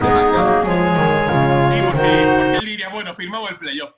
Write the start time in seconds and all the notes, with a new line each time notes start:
0.00 G#3 B3 D#4 G#4
0.34 F#3 A#3
0.63 F3 G#3 G#4 C#5
0.96 D#3
1.28 C#3 F4
1.93 D#3 F#4 C5
2.00 D#4